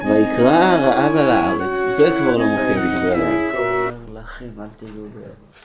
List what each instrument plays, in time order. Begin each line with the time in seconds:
0.00 tuba C4, viola D#4, saxophone D#5, trumpet G#5
0.79 tuba C#4, viola E4, saxophone C#5
1.58 viola F#4, trumpet F#5
1.99 viola E4
2.35 tuba C4, viola D#4, saxophone D#5, trumpet G#5
2.76 trumpet F#5
3.13 tuba C#4, viola E4, saxophone G#4, trumpet E5
3.53 viola F#4, saxophone A#4